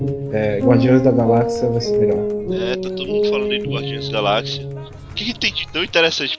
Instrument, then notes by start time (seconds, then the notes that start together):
tuba
0.00 C#3
0.60 C4
1.25 A#3
1.83 G#3
2.46 F#3
3.07 G#3
3.65 C#3